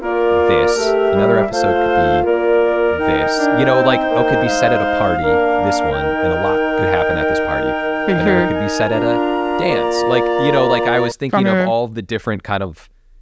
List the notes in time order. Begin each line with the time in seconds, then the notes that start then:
0.00 A#3 F4 A#4 D5
0.75 A3 G4 E5
1.13 G3
1.50 A3 F4 C5 F5
2.23 A#3 A#4 D5
2.97 D#4 G5
3.37 D4
3.70 C4 C5
4.09 A#3
4.45 G#3 F5
5.19 A#3 D4 A#4
5.92 D#3 D#4 G5
8.15 D#4
8.53 G#5
8.89 D4 F4 A#5
9.66 A#3 D5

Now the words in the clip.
this, another episode could be this. You know, like, oh, could be set at a party, this one, and a lot could happen at this party. Another could be set at a dance. Like, you know, like I was thinking of all the different kind of